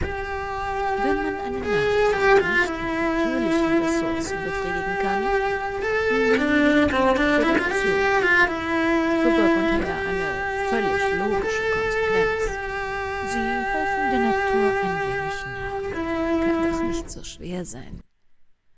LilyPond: \new Staff \with { instrumentName = "cello" } { \time 4/4 \tempo 4 = 113 g'2. gis'4 | g'8 f'8 e'2. | g'2. a'4 | d'4 c'8 d'8 e'16 f'16 g'4 f'8 |
e'2~ e'8 g'4.~ | g'4. a'2 g'8~ | g'1~ | g'2 e'2 | }